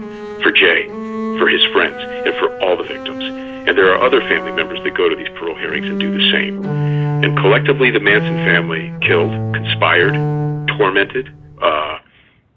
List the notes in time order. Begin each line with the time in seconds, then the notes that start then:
0.00 G#3
0.92 A3
1.87 B3
2.85 C4
3.81 F#3
5.72 G3
6.65 D3
8.08 E3
9.04 A2
10.01 D3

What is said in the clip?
for Jay, for his friends, and for all the victims. And there are other family members that go to these parole hearings and do the same. And collectively, the Manson family killed, conspired, tormented, uh,